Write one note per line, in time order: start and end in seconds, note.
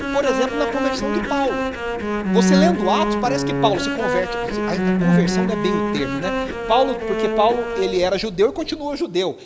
0.00 0.23 C#4
0.23 0.48 C4
0.48 0.73 A#3
0.73 0.98 C4
0.99 1.24 G#3
1.25 1.48 C#4
1.48 1.73 C4
1.74 1.99 A#3
2.00 2.24 G#3
2.24 2.74 F#3
2.75 3.24 G#3
3.24 3.74 C#3
3.77 3.99 C#4
3.99 4.23 B3
4.23 4.48 A#3
4.50 4.75 G#3
4.76 5.00 F#3
5.00 5.25 F3
5.26 5.48 F#3
5.48 5.98 G#3
5.98 6.22 C#4
6.22 6.47 C4
6.50 7.00 A#3
7.00 7.50 A3
7.51 8.01 A#3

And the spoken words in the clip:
Por exemplo, na conversão de Paulo. Você lendo Atos, parece que Paulo se converte. Conversão não é bem o termo, né? Paulo, porque Paulo ele era judeu e continuou judeu.